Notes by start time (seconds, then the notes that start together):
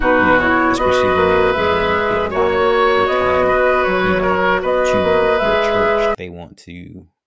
0.00 B2 D#4 F#4 B4
0.39 E4 C#5
0.76 B3 F#4 B4 D#5
1.15 A#3
1.53 G#3 G#4 E5
2.30 A#3 F#4 C#5
3.06 B3 D#5
3.46 B4
3.83 F#3 C#5
4.22 A#4
4.62 B3 B4 D#5
5.03 A#3
5.38 G#3 G#4 E5